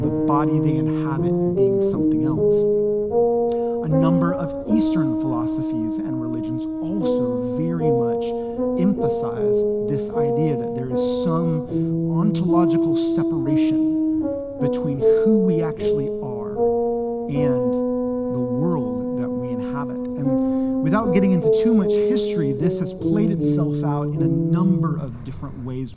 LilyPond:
\new Staff \with { instrumentName = "tuba" } { \time 4/4 \tempo 4 = 77 dis4. f8 g8 dis8 gis4 | ais4 c'8 cis'8 dis'2~ | dis'4 b4 ais4 b8 ais8 | gis4 ais4 b4 e4 |
e'4~ e'16 dis'4 cis'8 b8 a8.~ | a16 gis4 ais4 b4.~ b16~ | b2 c'4 b8 a8 | gis4 fis8 e8 d4 e4 | }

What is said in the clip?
the body they inhabit being something else. A number of Eastern philosophies and religions also very much emphasize this idea that there is some ontological separation between who we actually are and the world that we inhabit. And without getting into too much history, this has played itself out in a number of different ways,